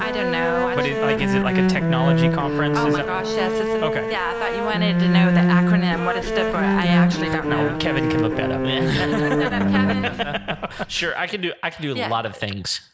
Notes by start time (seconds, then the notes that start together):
0.00 B3
0.89 A3
1.20 G3
1.45 F#3
1.79 E3
2.41 D3
2.99 A3
4.15 A#3
4.73 F3
5.94 A#3
6.25 A3
6.55 G3
6.82 F3
7.15 D#3
7.43 D3
7.71 D#3
8.32 C3
8.93 D3
9.49 G2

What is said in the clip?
I don't know. I but just- it, like, is it like a technology conference? oh is my that, gosh, yes. It's a, Okay. Yeah, I thought you wanted to know the acronym, what it stood for. I actually don't No, know. Kevin can look that up. Shut up, Kevin. sure, I can do I can do a lot of things.